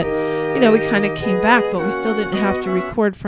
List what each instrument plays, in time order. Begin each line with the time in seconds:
0.00 tuba D#3, trombone A#3, violin G4, trumpet D#5
1.20 tuba G#3, trombone B3, violin G#4
1.76 tuba A#3, trombone C#4, violin F#4, trumpet F#5
2.33 trombone B3, tuba B3, trumpet D#5
2.65 trombone C#4, trumpet E5